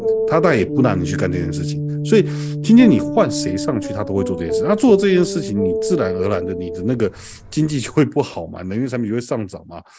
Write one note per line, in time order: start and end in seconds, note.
0.00 0.66 A3
0.66 2.75 D3
2.78 3.81 D4
3.81 4.15 C#4
4.15 4.47 B3
4.47 4.82 A3
4.86 5.56 G3
5.56 6.95 A3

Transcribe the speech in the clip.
他倒也不让你去干这件事情，所以今天你换谁上去，他都会做这件事。他做这件事情，你自然而然的，你的那个经济就会不好嘛，能源产品就会上涨嘛。